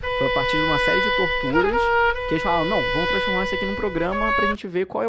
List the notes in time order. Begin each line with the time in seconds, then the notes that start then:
0.02 B4
1.53 A#4
1.63 G#4
1.72 A#4
2.13 B4
4.11 C#5